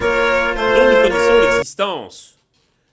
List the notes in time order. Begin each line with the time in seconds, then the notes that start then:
0.00 A#3 F4 A#4 C#5
0.55 A3 C5
1.09 A#3 A#4 C#5